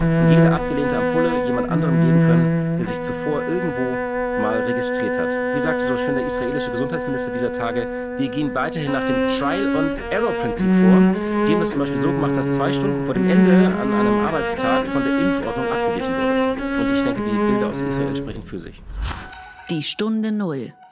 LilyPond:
\new Staff \with { instrumentName = "cello" } { \time 4/4 \tempo 4 = 105 e4 b2 e4~ | e4 b2.~ | b1~ | b2.~ b8 c'8~ |
c'8 cis'4 ais4 fis4 gis8~ | gis8 cis2~ cis8 fis4 | gis4 ais8 c'8 cis'4 ais4 | c'4 cis'4 gis4 cis4 | }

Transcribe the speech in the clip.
und jede abgelehnte Ampulle jemand anderem geben können, der sich zuvor irgendwo mal registriert hat. Wie sagte so schön der israelische Gesundheitsminister dieser Tage, wir gehen weiterhin nach dem Trial-and-Error-Prinzip vor. Die haben das zum Beispiel so gemacht, dass zwei Stunden vor dem Ende an einem Arbeitstag von der Impfordnung abgewichen wurde. Und ich denke, die Bilder aus Israel sprechen für sich. Die Stunde Null.